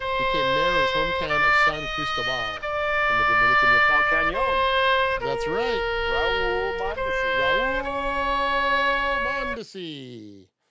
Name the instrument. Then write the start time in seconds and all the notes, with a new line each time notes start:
oboe
0.00 C5
1.28 D5
1.72 D#5
2.62 D5
4.33 C5
5.20 A#4
6.96 C5
7.84 C#5